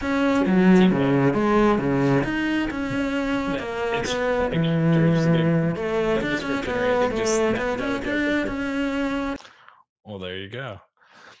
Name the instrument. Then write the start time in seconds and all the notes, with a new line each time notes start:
cello
0.01 C#4
0.46 F#3
0.91 C#3
1.33 G#3
1.78 C#3
2.24 D#4
2.70 C#4
3.58 A#3
4.06 B3
4.53 E3
5.75 A3
6.21 D4
6.42 C#4
6.66 B3
7.11 A3
7.57 B3
7.78 C#4
8.04 D4
8.46 C#4